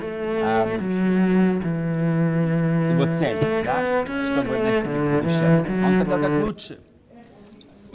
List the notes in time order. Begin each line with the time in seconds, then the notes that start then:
0.00 A3
0.79 F#3
1.63 E3
3.24 A3
3.66 B3
4.07 C#4
4.45 A3
4.85 D3
5.23 E3
5.67 F#3
6.05 D3